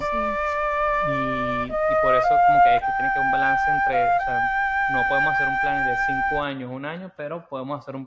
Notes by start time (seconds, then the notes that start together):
0.00 D5
1.69 D#5
2.23 F5
2.80 G5
3.92 F5
4.18 G5